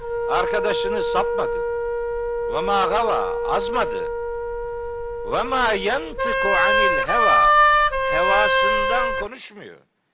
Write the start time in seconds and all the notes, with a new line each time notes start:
0.00 A#4
6.18 C5
7.07 D5
7.91 C5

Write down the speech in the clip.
arkadaşınız sapmadı. Ve ma gava azmadı. Ve ma yantiku anil heva hevasından konuşmuyor.